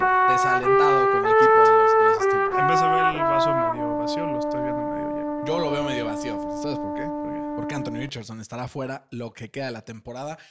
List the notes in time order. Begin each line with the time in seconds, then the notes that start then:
0.00 F#4
0.63 G4
1.24 A4
2.19 G4
2.51 F#4
3.14 E4
3.74 D4